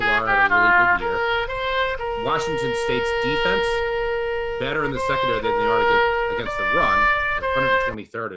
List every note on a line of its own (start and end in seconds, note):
0.00 0.20 G#4
0.26 0.49 G4
0.49 0.98 F4
1.00 1.47 A#4
1.47 1.97 C5
1.98 4.95 A#4
4.95 5.42 C5
5.42 6.41 A#4
6.45 7.41 D5
7.41 7.91 C5